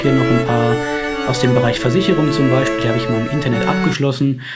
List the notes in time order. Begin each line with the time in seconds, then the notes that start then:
0.00 C#4 E4 A4 E5
0.45 D4 F#5
1.11 C#4
1.31 B3 B4
1.75 A3 E4 C#5 E5
3.07 A4
3.50 F#3 F#5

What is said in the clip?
hier noch ein paar aus dem Bereich Versicherung zum Beispiel, die habe ich mal im Internet abgeschlossen.